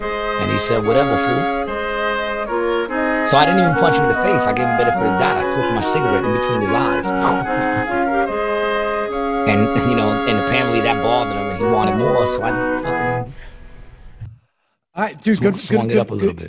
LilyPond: <<
  \new Staff \with { instrumentName = "flute" } { \time 4/4 \tempo 4 = 145 dis''2 f''2 | dis''2 cis''4 dis''4 | f''4 fis''4 dis''4 f''4 | fis''4 gis''4 fis''4 gis''4~ |
gis''4 fis''2 f''4 | dis''2 f''2~ | f''1 | fis''4 dis''4 b'2 | }
  \new Staff \with { instrumentName = "oboe" } { \time 4/4 c''2 cis''2 | c''2 ais'4 gis'4~ | gis'4 fis'2 gis'4 | ais'4 b'4 ais'4 dis''4 |
cis''8 b'8 ais'4 gis'4. ais'8 | c''2 cis''2~ | cis''1~ | cis''4 b'4 fis'4 gis'4 | }
  \new Staff \with { instrumentName = "clarinet" } { \time 4/4 gis'1~ | gis'2 f'4 dis'4 | cis'2 b2 | cis'8 fis'4 f'8 fis'2 |
f'4 cis'4 dis'4 f'8 g'8 | gis'1~ | gis'1 | fis'2 dis'4 b4 | }
  \new Staff \with { instrumentName = "bassoon" } { \time 4/4 gis2 cis'2 | gis2 ais4 c'4 | cis'4 ais4 b4 gis4 | fis4 cis4 dis'8 cis'8 b4 |
cis'4 fis4 c'4 cis'4 | gis2 cis'2~ | cis'1 | ais8 fis8 b4 b,4 e4 | }
>>